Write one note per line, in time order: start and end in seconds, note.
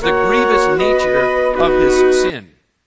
0.00 0.77 A#3
0.00 1.54 F#4
0.00 0.76 C#5
0.00 0.79 F#5
0.76 2.30 B3
0.76 1.53 B4
0.76 1.54 D#5
1.54 2.30 D#4
1.54 2.30 F#4
1.54 2.30 B4